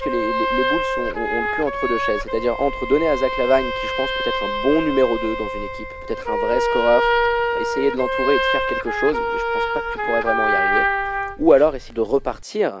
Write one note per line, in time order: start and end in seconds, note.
0.00 1.14 C5
1.14 1.66 G#4
1.66 2.23 C#5
2.27 6.25 C5
6.25 7.96 A#4
7.97 8.83 C5
8.85 9.12 G#4
9.12 9.97 A#4
9.97 10.25 G#4
10.25 11.39 G4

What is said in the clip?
que les, Bulls ont, le cul entre deux chaises. C'est-à-dire entre donner à Zach Lavine, qui je pense peut être un bon numéro 2 dans une équipe, peut-être un vrai scoreur, essayer de l'entourer et de faire quelque chose, mais je pense pas que tu pourrais vraiment y arriver. Ou alors essayer de repartir